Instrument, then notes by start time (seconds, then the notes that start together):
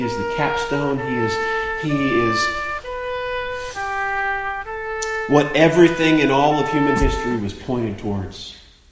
oboe
0.00 A#4
0.97 A4
1.88 D5
2.83 B4
3.74 G4
4.65 A4
5.58 B4
6.50 A4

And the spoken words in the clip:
is the capstone, He is, he is what everything in all of human history was pointed towards.